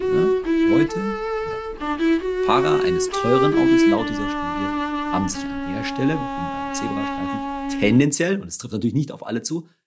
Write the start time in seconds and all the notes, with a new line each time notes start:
0.00 F#4
0.45 E4
0.88 A4
1.80 D4
1.98 E4
2.20 F#4
3.12 G4
3.53 E4
3.97 D4
5.33 C#4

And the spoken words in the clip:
Ne? Leute oder Fahrer eines teuren Autos laut dieser Studie haben sich an der Stelle gegenüber einem Zebrastreifen tendenziell, und es trifft natürlich nicht auf alle zu,